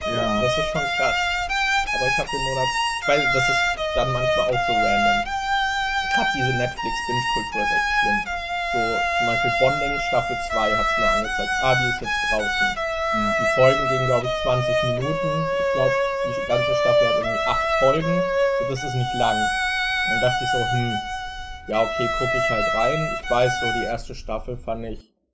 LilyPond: \new Staff \with { instrumentName = "violin" } { \time 4/4 \tempo 4 = 80 dis''4 f''4 g''8 gis''8 ais''4 | f''4 dis''4 f''4 g''4~ | g''4 ais''4 gis''4 f''4~ | f''2 e''4 fis''4 |
gis''8 fis''8 e''2 dis''4 | cis''2 d''4 e''4 | cis''4 fis''2.~ | fis''4 e''2 fis''4 | }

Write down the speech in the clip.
Ja. Das ist schon krass. Aber ich habe den Monat, ich weiß, das ist dann manchmal auch so random. Gerade diese Netflix-Binge-Kultur ist echt schlimm. So, zum Beispiel Bonding Staffel 2 hat's mir angezeigt. Ah, die ist jetzt draußen. Ja. Die Folgen gingen, glaube ich, 20 Minuten. Ich glaube, die ganze Staffel hat irgendwie acht Folgen. So, das ist nicht lang. Und dann dachte ich so, hm, ja, okay, gucke ich halt rein. Ich weiß, so die erste Staffel fand ich